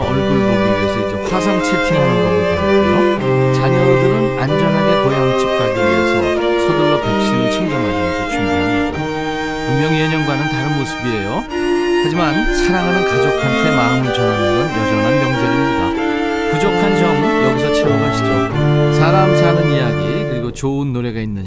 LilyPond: <<
  \new Staff \with { instrumentName = "violin" } { \time 4/4 \tempo 4 = 94 d''2 dis''8 f''8 d''4~ | d''4 c''2 d''4 | dis''4 f''8. dis''16 d''4 dis''4 | f''2 g''2~ |
g''2 ais''4 g''4~ | g''4 f''4 g''2~ | g''4 f''2 e''8 d''8 | e''4 d''2. | }
  \new Staff \with { instrumentName = "violin" } { \time 4/4 b'2 c''2 | b'4 g'2 b'4 | c''2 ais'2 | c''4 ais'2.~ |
ais'1 | dis''2 d''4 c''4 | ais'4 a'2.~ | a'8 g'8 f'2. | }
  \new Staff \with { instrumentName = "viola" } { \time 4/4 g'2 dis'4 gis'4 | g'8 f'8 dis'2 g'4~ | g'4 f'2 dis'4~ | dis'4 d'4 dis'2~ |
dis'2 f'4 dis'8 f'8 | g'4 c'4 g'8 f'8 dis'4 | e'2 d'2 | cis'4 a2. | }
  \new Staff \with { instrumentName = "double bass" } { \time 4/4 g2 gis4 f4 | g4 c2 g4 | c'4 a4 ais8 gis8 g4 | gis4 ais4 dis2~ |
dis4 dis'4 d'4 dis'8 d'8 | c'8 ais8 a4 b4 c'4 | cis'4 d'4 f8 g8 a4 | a,4 d2. | }
>>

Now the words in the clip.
얼굴 보기 위해서 이제 화상 채팅하는 법을 배우고요. 자녀들은 안전하게 고향집 가기 위해서 서둘러 백신을 챙겨 맞으면서 준비합니다. 분명 예년과는 다른 모습이에요. 하지만 사랑하는 가족한테 마음을 전하는 건 여전한 명절입니다. 부족한 정 여기서 채워가시죠. 사람 사는 이야기 그리고 좋은 노래가 있는